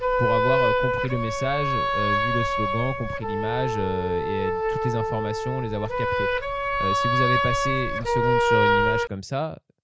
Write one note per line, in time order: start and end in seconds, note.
0.00 1.07 B4
1.08 3.21 C#5
3.21 5.89 A4
5.89 6.40 B4
6.40 8.01 C#5
8.04 9.07 A#4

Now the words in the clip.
pour avoir euh, compris le message, vu le slogan, compris l'image et toutes les informations, les avoir captées. si vous avez passé une seconde sur une image comme ça